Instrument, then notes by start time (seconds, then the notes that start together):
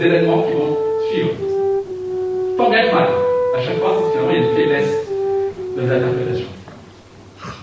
horn
0.00 A4
1.38 G4
1.85 F#4
2.77 B4
3.67 A4
5.06 G4
5.56 F#4